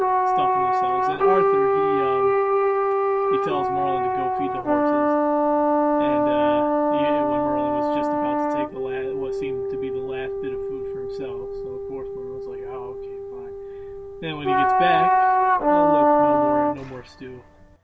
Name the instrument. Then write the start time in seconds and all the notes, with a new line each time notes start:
trombone
0.00 F#4
1.20 G4
3.49 F#4
4.64 D4
8.68 G4
14.44 F#4
15.60 D4